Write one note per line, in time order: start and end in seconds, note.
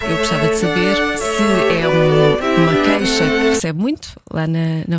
0.00 0.59 A3
0.00 1.48 A4
0.00 0.61 C#5
0.00 0.58 E5
0.59 1.20 D4
0.59 1.19 D5
0.59 1.20 F#5
1.19 1.79 A3
1.19 1.78 C#5
1.19 1.79 E5
1.48 1.78 G4
1.78 2.39 B3
1.78 2.38 F#4
1.78 2.08 B4
1.78 2.41 D5
2.08 2.39 A4
2.39 2.69 C4
2.39 2.70 E4
2.39 3.00 G4
2.39 2.98 E5
2.70 3.01 B3
2.70 2.98 D4
2.98 3.60 A3
2.98 3.58 C4
2.98 3.60 A4
2.98 3.58 F#5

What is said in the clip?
Eu gostava de saber se é um, uma queixa que recebe muito lá na, na